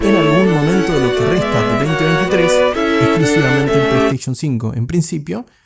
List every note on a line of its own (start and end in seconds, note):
0.00 0.45 A3
0.00 0.43 E4
0.00 0.90 A4
0.00 0.47 C#5
0.44 0.67 D4
0.44 0.66 D4
0.44 1.38 F#5
0.66 0.89 C#4
0.66 0.91 E4
0.90 1.15 B3
0.90 1.37 F#4
0.90 1.82 D5
1.15 1.35 A3
1.35 1.80 G#3
1.35 1.83 B3
1.35 1.85 E5
1.83 2.26 A#3
1.83 2.74 F#4
1.83 2.30 C#5
1.83 2.29 F#5
2.26 2.72 B3
2.26 2.74 B4
2.26 2.74 D5
2.74 3.20 C#4
2.74 3.20 E4
2.74 3.88 A4
2.74 3.20 E5
3.20 3.65 D4
3.20 3.66 D4
3.20 3.66 F#5
3.66 4.12 A3
3.66 4.12 C#4
3.66 4.12 E5
3.88 4.11 G4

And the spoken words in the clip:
en algún momento de lo que resta de 2023, exclusivamente en PlayStation 5 en principio,